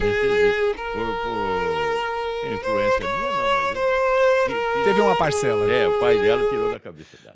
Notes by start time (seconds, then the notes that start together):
0.00 G#4
0.76 A#4
2.62 C5
3.01 C#5
3.75 C5
4.48 A#4
5.25 G#4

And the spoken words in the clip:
Anestesista. Por, por influência minha, não, mas eu Fiz... Teve uma parcela. É, o pai dela tirou da cabeça dela.